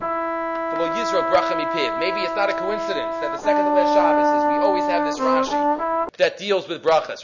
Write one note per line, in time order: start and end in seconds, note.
0.00 3.42 E4
3.43 5.17 D4
5.17 5.47 C4
5.50 5.78 D4
5.78 6.07 E4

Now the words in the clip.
Maybe it's not a coincidence that the second to last Shabbos is we always have this Rashi that deals with brachas.